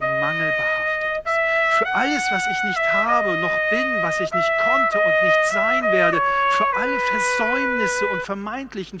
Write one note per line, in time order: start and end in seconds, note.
0.01 1.23 D#5
1.25 1.85 E5
1.85 2.76 F#5
2.76 3.06 E5
3.08 4.30 D#5
4.31 4.91 E5
4.91 5.50 D#5
5.50 5.81 E5
5.82 6.12 D#5
6.12 6.72 C#5
6.72 8.25 B4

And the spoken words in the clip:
Mangel behaftet ist. Für alles, was ich nicht habe, noch bin, was ich nicht konnte und nicht sein werde, für alle Versäumnisse und vermeintlichen